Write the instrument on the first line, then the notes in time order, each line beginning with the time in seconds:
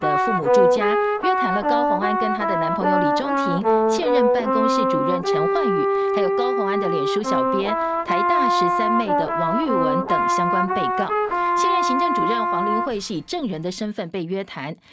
trombone
0.02 F#4
0.44 B3
0.80 G#4
1.22 F#4
1.62 D4
2.01 F#4
2.40 E4
2.83 D4
3.23 C#4
3.61 A3
4.02 B3
4.44 C4
5.23 G4
7.23 C4
7.67 E4
8.07 F4
9.06 D4
9.27 E4
9.66 C4
10.08 F4
10.67 F#4
11.08 G#4
11.30 F4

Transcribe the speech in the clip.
的父母住家约谈了高虹安跟她的男朋友李中庭、现任办公室主任陈焕宇，还有高虹安的脸书小编台大十三妹的王玉文等相关被告。现任行政主任黄玲慧是以证人的身份被约谈。